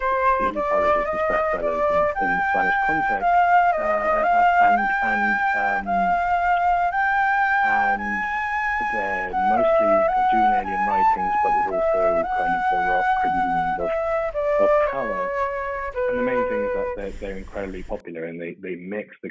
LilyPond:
\new Staff \with { instrumentName = "flute" } { \time 4/4 \tempo 4 = 113 c''4 d''4 dis''4 d''4 | g''2 f''4 dis''4 | f''4 g''2 f''4~ | f''4 g''2 gis''4~ |
gis''4. fis''8 e''4 fis''4 | gis''8 a''8 gis''4 e''4 fis''4~ | fis''2 e''4 d''4 | cis''2 b'2 | }